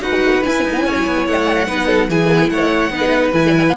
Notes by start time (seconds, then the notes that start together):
0.00 D#4 F#4 B4 F#5
0.42 E4 G#5
0.64 D#4
0.84 C#4 C#5
1.06 B3
1.27 A3 F#5
1.66 B3 D#4 B4
1.86 A4
2.08 E3 E4 G#4 G#5
2.49 A3 C#5 F#5
2.89 B3 D#4 B4
3.32 E3 E4 G#5